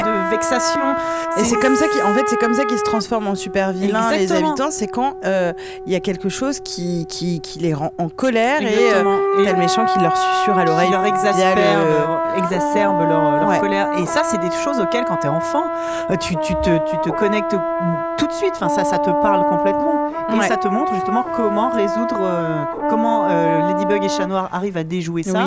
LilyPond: \new Staff \with { instrumentName = "trombone" } { \time 4/4 \tempo 4 = 79 e'2 gis'2 | fis'1~ | fis'2.~ fis'8 g'8~ | g'8 fis'2. e'8~ |
e'8 d'2 e'4.~ | e'4. dis'4 e'4.~ | e'8 d'2 e'8 fis'4 | e'2 d'2 | }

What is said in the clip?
et de vexation. Et c'est comme ça qu'il, en fait, c'est comme ça qu'ils se transforment en super vilains les habitants. C'est quand euh, il y a quelque chose qui, qui, qui les rend en colère et euh, Exactement. Et- t'as le méchant qui leur susurre à qui l'oreille. leur exacerbe, le- euh, exacerbe leur, leur Ouais. colère. Et ça, c'est des choses auxquelles, quand tu es enfant, euh, tu, tu, te, tu te connectes tout de suite. Enfin, ça, ça te parle complètement. Et ça te montre justement comment résoudre, euh, comment euh, Ladybug et Chat Noir arrivent à déjouer ça.